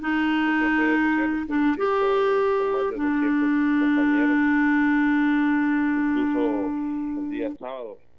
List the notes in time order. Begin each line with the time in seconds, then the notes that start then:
0.00 D#4
1.46 D4
1.77 G4
2.94 D4